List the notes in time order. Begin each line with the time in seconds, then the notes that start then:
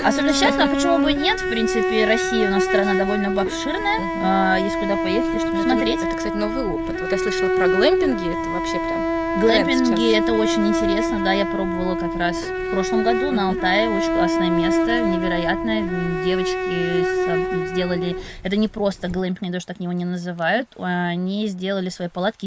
0.00 C#4
1.15 F#4
3.48 E4
6.94 F#4
8.09 E4
12.44 F#4
13.58 E4
15.88 F#4